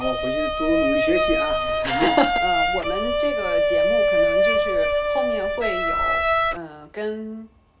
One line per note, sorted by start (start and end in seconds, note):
0.00 1.87 D#5
1.88 2.82 F5
2.83 5.60 D5
5.60 6.54 E5